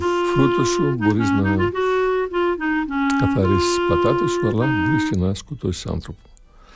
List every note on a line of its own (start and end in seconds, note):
0.00 0.99 F4
0.99 1.13 D#4
1.16 1.42 C#4
1.42 1.56 D#4
1.57 1.71 F4
1.71 2.29 F#4
2.30 2.57 F4
2.57 2.85 D#4
2.86 3.41 C#4
3.41 4.55 F4
4.58 5.14 D#4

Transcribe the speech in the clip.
φρούτο σου, μπορείς να καθαρίσεις πατάτες σου, αλλά μπορείς και να σκοτώσεις άνθρωπο.